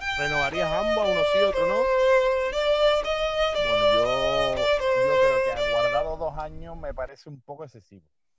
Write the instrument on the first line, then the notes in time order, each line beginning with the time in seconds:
violin
0.00 G5
0.53 D#5
1.04 D5
1.53 C5
2.52 D5
3.04 D#5
3.55 D5
4.05 D#5
4.56 D5
4.79 C5
5.56 D5